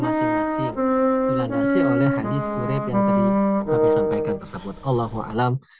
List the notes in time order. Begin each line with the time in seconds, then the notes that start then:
0.00 D#4
0.75 C4
1.48 C#4
2.22 G#3
2.91 G3
3.65 D#3